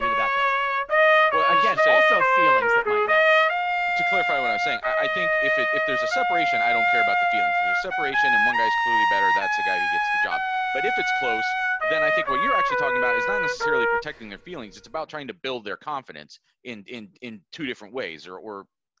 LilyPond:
\new Staff \with { instrumentName = "trumpet" } { \time 4/4 \tempo 4 = 137 cis''2 dis''4 cis''4 | dis''4 c''4 ais'8 gis'8 dis''4 | f''2. dis''4~ | dis''2 f''2~ |
f''2 fis''8 gis''4 ais''8~ | ais''4. gis''2 fis''8~ | fis''2. dis''4 | cis''4 b'2 ais'4 | }